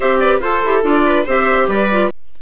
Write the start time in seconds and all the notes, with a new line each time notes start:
0.00 C4 G4 C5 E5
0.19 B4 D5
0.40 F4 A4 C5
0.64 E4 G4
0.83 D4 F4 D5
1.06 B4
1.25 C4 G4 C5 E5
1.67 G3 B4 D5
1.90 F4